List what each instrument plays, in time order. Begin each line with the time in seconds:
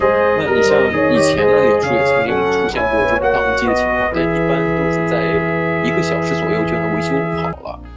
0.00 tuba G#3, trombone G#4, horn C5, trumpet D#5
0.45 tuba G3, trombone A#4, horn A#4
0.67 horn C5
0.90 tuba D#3, trombone G#4, horn C#5
1.14 trombone G4
1.37 tuba G#3, trombone G#4, horn C5
1.82 tuba C#3, horn C#5, trumpet F5
2.26 tuba F#3, trombone C#4, horn A4, trumpet F#5
2.74 tuba C#4, trombone E4, horn C#5, trumpet G#5
3.00 tuba B3
3.20 tuba A#3, trombone F#4, trumpet F#5
3.64 tuba B3, horn B4, trumpet D#5
4.12 tuba E3, trombone G#4, trumpet E5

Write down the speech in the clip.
那你像以前呢，脸书也曾经出现过这种宕机的情况，但一般都是在一个小时左右就能维修好了。